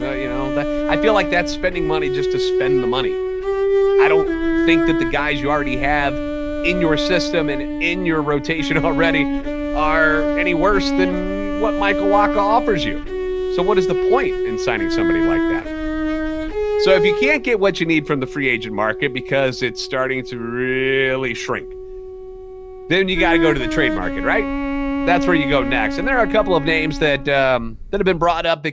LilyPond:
\new Staff \with { instrumentName = "viola" } { \time 4/4 \tempo 4 = 70 d'2 fis'2 | g'4 e'4 d'2~ | d'2 cis'4 d'4~ | d'8 cis'8 d'2~ d'16 fis'8.~ |
fis'4~ fis'16 e'4 dis'4 gis'8.~ | gis'16 fis'2.~ fis'8.~ | fis'2. e'8 dis'8 | cis'1 | }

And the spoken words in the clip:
Uh, you know, that, I feel like that's spending money just to spend the money. I don't think that the guys you already have in your system and in your rotation already are any worse than what Michael Wacha offers you. So, what is the point in signing somebody like that? So, if you can't get what you need from the free agent market because it's starting to really shrink, then you got to go to the trade market, right? That's where you go next. And there are a couple of names that um, that have been brought up that